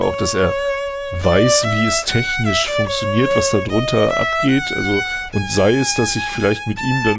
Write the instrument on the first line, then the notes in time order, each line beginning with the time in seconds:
violin
0.01 C#5
1.22 D5
1.63 E5
2.07 F#5
2.44 E5
2.67 D5
2.87 C#5
3.69 D#5
4.09 E5
4.48 F#5
5.32 G#5
6.76 A5